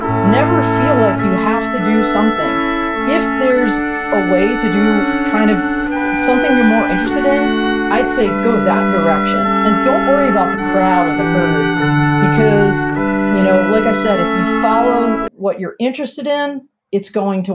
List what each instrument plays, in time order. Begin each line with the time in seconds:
0.00 double bass A2, clarinet C#4, trumpet E4, oboe A4
1.18 double bass A3, trumpet A4, oboe E5
1.76 double bass B3, clarinet D4
2.37 double bass C#4, clarinet E4
2.94 double bass A3, clarinet C#4
3.52 double bass D4, clarinet D4, oboe F#5
4.68 double bass C#4
5.86 double bass B3, oboe G5
5.94 trumpet B4
7.05 double bass A3, trumpet F#4, oboe F#5
8.24 double bass G3, trumpet B4, oboe E5
9.43 clarinet C#4, trumpet A4
10.57 double bass F#3, clarinet D4, oboe F#5
11.18 double bass E3, trumpet G4
11.79 double bass D3, trumpet A4
12.37 trumpet F#4
12.94 double bass G3, trumpet B4, oboe E5
14.11 double bass A3, clarinet C#4, trumpet A4
14.71 trumpet E4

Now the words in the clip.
Never feel like you have to do something. If there's a way to do kind of something you're more interested in, I'd say go that direction and don't worry about the crowd or the herd because, you know, like I said, if you follow what you're interested in, it's going to